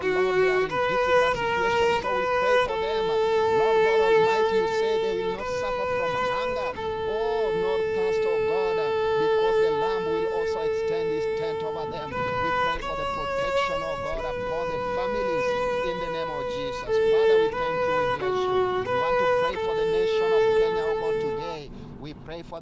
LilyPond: \new Staff \with { instrumentName = "violin" } { \time 4/4 \tempo 4 = 89 fis'4 b'4 ais'4 b'4 | a'1 | b'2 a'2~ | a'1~ |
a'2 b'4 cis''4~ | cis''4 b'2.~ | b'4 a'4 b'4 fis'4 | b'4 a'2. | }